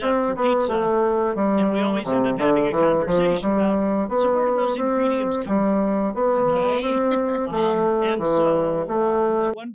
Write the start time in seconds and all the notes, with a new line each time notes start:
0.01 C4
0.36 B3
0.68 A3
1.35 G3
2.04 C3
2.37 D3
2.71 E3
3.06 F3
3.41 G3
4.08 B3
4.76 C4
5.48 G3
6.14 B3
6.81 C4
7.51 A3
8.18 E3
8.87 A3